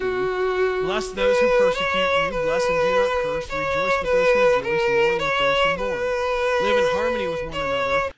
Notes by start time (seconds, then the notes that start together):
0.00 F#4
1.16 B4
1.74 C#5
2.31 B4
3.49 C#5
4.04 B4
4.63 A#4
5.19 C#5
5.76 B4
7.52 C#5